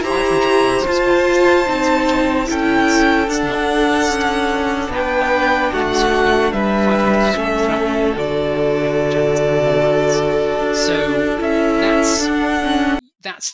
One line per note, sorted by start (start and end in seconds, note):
0.00 0.81 E4
0.00 0.84 G4
0.00 2.47 C5
0.00 0.83 A#5
0.86 1.65 F4
0.86 1.68 F4
0.86 2.48 A5
1.65 2.49 C4
1.65 2.45 D#4
2.45 3.27 C#4
2.45 3.26 E4
2.45 4.91 A4
2.45 3.29 G5
3.27 4.08 D4
3.27 7.34 D4
3.27 4.92 F#5
4.08 4.88 C#4
4.88 5.69 B3
4.88 5.72 B4
4.94 5.72 G5
5.72 6.52 A3
5.72 6.53 F#4
5.72 6.52 F#5
6.52 7.33 G3
6.52 7.34 B4
6.52 8.14 E5
7.34 8.16 A3
7.34 8.15 C#4
7.34 12.99 A4
8.16 10.59 D3
8.16 11.37 F#4
8.16 11.41 D5
10.59 11.40 D4
11.37 12.17 C#4
11.37 12.18 E4
11.37 12.22 E5
12.17 12.98 D4
12.17 12.61 D4
12.17 12.99 F#5
12.63 12.99 C#4